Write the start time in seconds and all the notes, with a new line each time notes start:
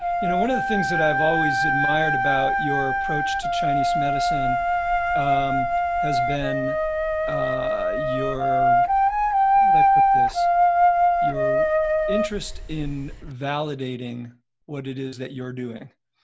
0.00 F5
0.47 G5
3.42 F5
6.40 D#5
8.37 F5
8.87 G5
9.08 G#5
9.32 G5
10.33 F5
11.32 D#5